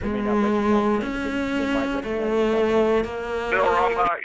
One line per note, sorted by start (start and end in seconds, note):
0.02 1.01 G#3
1.01 2.03 C#4
2.03 3.04 A3
3.04 4.05 A#3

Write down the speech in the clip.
They may not recognize the name, but they they might recognize the company. Bill Rombach,